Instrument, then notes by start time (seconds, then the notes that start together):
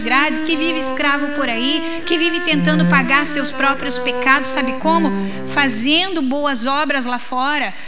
cello
0.00 D#4
0.50 C4
1.00 D4
1.51 E4
2.03 F4
2.51 F3
3.02 E4
3.27 D4
3.51 C4
3.80 B3
4.29 C4
4.82 G3
5.29 C3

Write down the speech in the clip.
grades, que vive escravo por aí, que vive tentando pagar seus próprios pecados, sabe como? Fazendo boas obras lá fora,